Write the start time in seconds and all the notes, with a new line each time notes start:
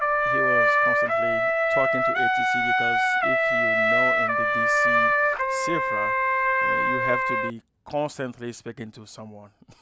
0.00 D5
1.08 E5
2.14 F#5
3.21 E5
4.28 D5
5.38 C5